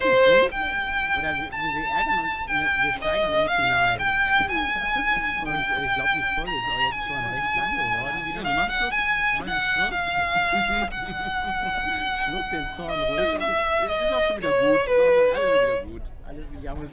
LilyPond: \new Staff \with { instrumentName = "violin" } { \time 4/4 \tempo 4 = 121 c''4 g''2 a''4~ | a''4 g''4 dis''4 f''4 | g''4 gis''2 g''4~ | g''4 ais''4 gis''2~ |
gis''4 f''8 fis''8 gis''4 fis''4 | f''2 fis''2~ | fis''2 dis''4 e''4 | dis''4 cis''4 b'4 cis''4 | }